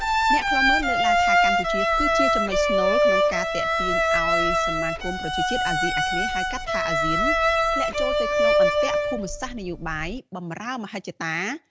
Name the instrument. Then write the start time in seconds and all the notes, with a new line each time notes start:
violin
0.00 A5
0.41 G5
0.82 F5
1.64 E5
2.51 D5
3.31 E5
5.00 F#5
6.66 E5
7.93 D5